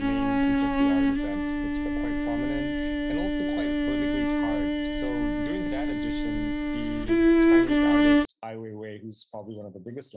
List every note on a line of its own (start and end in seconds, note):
0.00 1.16 C#4
1.16 7.04 D4
7.08 7.67 E4
7.67 8.25 D4